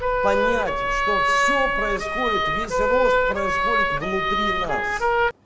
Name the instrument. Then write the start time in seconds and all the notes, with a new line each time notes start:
oboe
0.00 B4
0.66 C#5
1.99 D#5
2.69 B4
3.35 C#5
4.00 D#5
4.68 G#4
5.00 A#4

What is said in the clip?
понять, что все происходит, весь рост происходит внутри нас–